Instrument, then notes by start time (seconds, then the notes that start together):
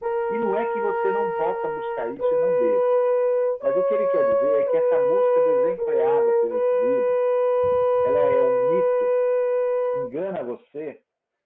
horn
0.01 A#4
2.19 B4
3.60 C#5
4.67 B4
5.78 A#4
6.50 B4